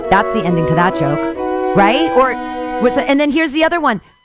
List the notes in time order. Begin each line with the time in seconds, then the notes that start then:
0.00 A#3 F#4 C#5 E5
0.46 B3 B4 D#5
0.89 C#4 E4 E5
1.13 A#4
1.33 D#4 F#4 B4 F#5
1.79 E4 G5
2.20 B3 D#4 F#5